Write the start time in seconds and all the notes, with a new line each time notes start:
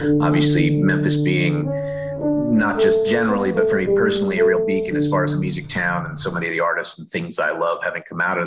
0.00 D3
1.64 C#4
2.20 D4
2.75 A3
3.28 B3
3.54 A3
3.85 G3
4.35 A3
4.89 D3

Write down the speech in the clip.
obviously, Memphis being not just generally, but for me personally, a real beacon as far as a music town and so many of the artists and things I love having come out of